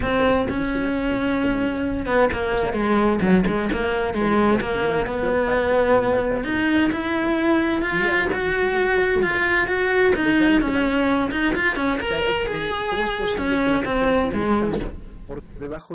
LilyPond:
\new Staff \with { instrumentName = "cello" } { \time 4/4 \tempo 4 = 130 c'4 cis'2.~ | cis'8 b8 ais4 gis4 fis8 gis8 | ais4 gis4 ais4 b4~ | b2 dis'4 e'4~ |
e'4 f'4 fis'2 | f'4 fis'4 dis'4 cis'4~ | cis'8 dis'8 f'8 cis'8 ais'4 gis'4~ | gis'4 cis'4 c'4 gis4 | }